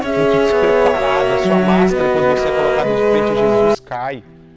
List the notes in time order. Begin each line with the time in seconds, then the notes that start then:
0.00 C#4 G#4 C#5 E5
0.51 B3
0.95 A#3 F#4
1.43 F#3
1.89 B3 B4 D#5
2.38 A#3
2.83 G#3 G#4
3.34 E5